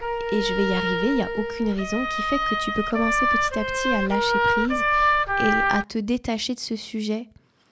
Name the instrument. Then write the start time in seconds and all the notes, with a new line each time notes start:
oboe
0.00 A#4
1.77 D#5
2.94 D5
3.51 C5
4.09 A#4
4.69 D5
5.26 G4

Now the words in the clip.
et je vais y arriver, il n'y a aucune raison qui fait que tu peux commencer petit à petit à lâcher prise et à te détacher de ce sujet.